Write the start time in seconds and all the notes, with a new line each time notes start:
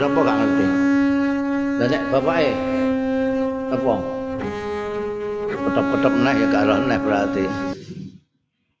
0.00 C#4
2.18 C4
4.41 G#3
5.54 C#4